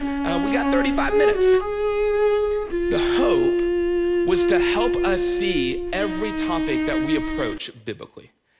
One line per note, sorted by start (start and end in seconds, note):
0.00 1.08 C#4
1.08 1.34 G#4
1.34 1.60 F#4
1.60 2.68 G#4
2.70 5.93 F4
5.93 7.56 D#4